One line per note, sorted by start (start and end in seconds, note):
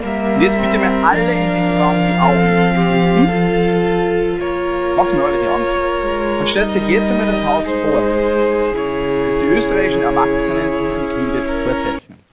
0.00 1.11 G3
0.00 0.55 A#3
0.00 2.19 A#4
0.00 1.12 E5
0.56 1.09 C4
1.09 4.38 F3
1.09 2.18 D4
1.09 4.40 F5
2.19 3.28 C4
2.19 2.74 A4
2.75 3.27 G4
3.27 6.54 F4
3.27 4.36 A4
4.39 6.01 A#3
4.39 7.62 A#4
4.39 6.56 C#5
6.01 6.56 G#3
6.54 7.64 G3
6.54 8.72 D#4
6.54 7.65 D#5
7.62 8.72 G#3
7.62 11.44 G#4
7.62 8.75 C5
8.72 10.90 C#3
8.72 11.99 E4
8.72 11.99 C#5
10.94 11.99 C#4
11.47 11.99 A#4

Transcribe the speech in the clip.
Und jetzt bitte mir alle in diesem Raum die Augen zu schließen. Macht mir alle die Augen zu. Und stellt euch jetzt einmal das Haus vor, das die österreichischen Erwachsenen diesem Kind jetzt vorzeichnen.